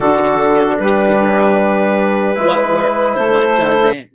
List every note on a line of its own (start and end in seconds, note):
0.00 0.78 D3
0.00 2.35 D4
0.00 0.78 F#4
0.00 0.77 A4
0.78 2.37 G3
0.78 2.38 G4
0.78 3.13 B4
2.35 3.15 G#3
2.35 3.93 E4
2.35 3.17 B4
3.13 3.93 A3
3.13 3.93 A4
3.13 3.92 C5